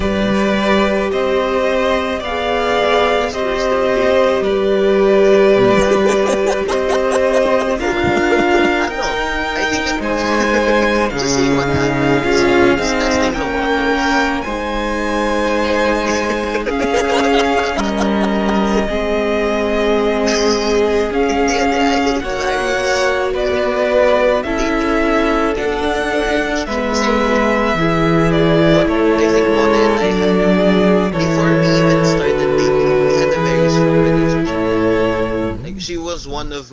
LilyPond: <<
  \new Staff \with { instrumentName = "violin" } { \time 4/4 \tempo 4 = 54 d''4 dis''4 f''4 dis''4 | d''2 dis''4 f''4 | g''4 gis''4 f''2 | g''4 gis''2 f''4 |
dis''2. f''4 | fis''4 d''4 e''4 fis''4 | e''4. d''8 cis''4 d''4 | cis''4 b'2 cis''4 | }
  \new Staff \with { instrumentName = "violin" } { \time 4/4 b'4 c''4 d''4 c''4 | b'2 c''4 ais'4~ | ais'4 c''4 gis'2 | ais'4 c''2 gis'4 |
ais'4 gis'2. | cis''4 b'4 a'2 | b'4 gis'4 a'4. gis'8 | a'2 gis'4 a'4 | }
  \new Staff \with { instrumentName = "viola" } { \time 4/4 g'2 gis'4 g'4~ | g'2. f'4 | dis'2 cis'8 dis'8 f'8 dis'8 | cis'4 dis'2 cis'4~ |
cis'4 c'2 cis'4 | fis'2 e'4 d'4 | b4 e'2 d'4 | e'4 fis'4 e'2 | }
  \new Staff \with { instrumentName = "cello" } { \time 4/4 g4 c'4 b4 c'4 | g2 c'4 d'4 | dis'4 gis4 cis4 cis'8 c'8 | ais4 gis2 cis'4 |
g4 gis2 cis'4 | ais4 b4 cis'4 d'4 | gis4 e4 a8 gis8 fis4 | e4 d4 e4 a,4 | }
>>